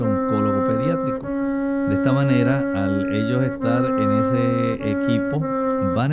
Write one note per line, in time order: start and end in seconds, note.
0.00 1.20 C4
1.21 3.59 C#4
3.59 4.77 C4
4.77 5.37 C#4
5.40 5.99 C4